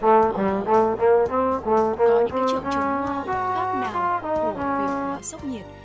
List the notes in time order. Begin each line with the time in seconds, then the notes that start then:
0.01 A3
0.36 G3
0.65 A3
0.97 A#3
1.29 C4
1.64 A3
1.97 A#3
2.29 C4
2.62 C#4
3.26 F#4
3.92 F4
4.22 D#4
4.55 C#4